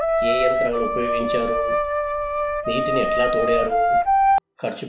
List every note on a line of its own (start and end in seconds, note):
0.00 0.70 E5
0.71 2.63 D5
2.63 3.67 D#5
3.68 4.03 F5
4.05 4.38 G5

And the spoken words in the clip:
ఏ యంత్రాలు ఉపయోగించారు? నీటిని ఎట్లా తోడారు? ఖర్చు